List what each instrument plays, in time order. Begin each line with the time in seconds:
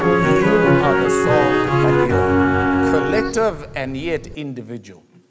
0.00 double bass F3, cello C#4, clarinet G#4, trumpet C#5
0.21 double bass D#3, clarinet F#4
0.41 double bass F3, clarinet G#4, trumpet B4
0.63 double bass C#3, clarinet F4
0.82 double bass F#3, clarinet F#4, trumpet A#4
1.04 trumpet G#4
1.26 double bass B2, cello D#4
1.67 double bass C#3, cello C#4, clarinet F4
1.89 cello B3
2.08 double bass F#2, cello A#3, clarinet C#4, trumpet F#4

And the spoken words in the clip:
You are the salt of the earth. Collective and yet individual.